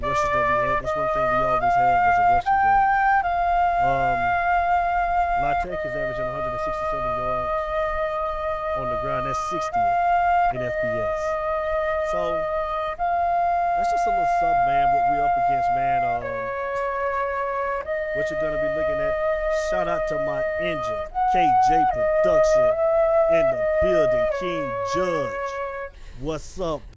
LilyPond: \new Staff \with { instrumentName = "flute" } { \time 4/4 \tempo 4 = 74 d''4 dis''4 f''4 g''4 | f''2. dis''4~ | dis''1 | f''4 dis''2. |
f''1 | cis''2 dis''2~ | dis''2 fis''4 dis''4 | e''4 dis''4 cis''2 | }